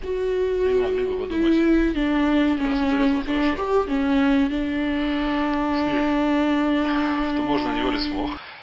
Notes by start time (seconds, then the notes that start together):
0.03 F#4
1.30 E4
1.94 D4
2.58 C#4
3.26 D4
3.56 G4
3.87 C#4
4.50 D4